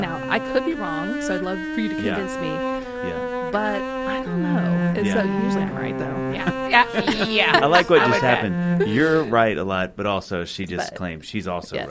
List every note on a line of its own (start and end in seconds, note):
0.00 0.71 C4
0.73 1.43 D4
1.43 2.14 D#4
2.17 2.82 C4
2.82 3.53 B3
3.56 4.25 C4
4.25 4.96 F3
4.97 5.67 G3
5.70 6.37 C3
6.37 6.73 C4
6.73 7.07 A#3
7.07 7.77 A3
7.80 8.47 A#3
8.47 8.83 F3
8.84 9.19 D#3